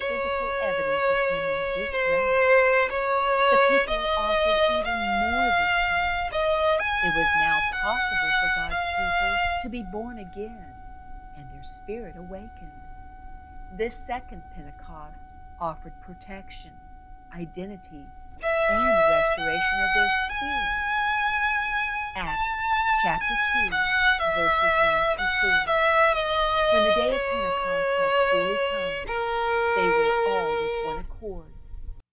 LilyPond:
\new Staff \with { instrumentName = "violin" } { \time 4/4 \tempo 4 = 62 cis''2 c''4 cis''4 | dis''4 f''4. dis''8 gis''4 | fis''4 f''4 fis''2~ | fis''1~ |
fis''2. e''4 | fis''4 gis''2 a''4 | gis''8 fis''8 e''4 fis''8 e''8 dis''4 | cis''2 ais'2 | }